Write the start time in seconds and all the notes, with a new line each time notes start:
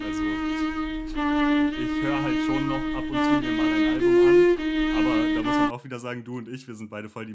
0.00 D#4
1.15 D4
1.71 D#4
3.12 D4
3.42 D#4
3.99 F4
4.58 D#4
5.44 D4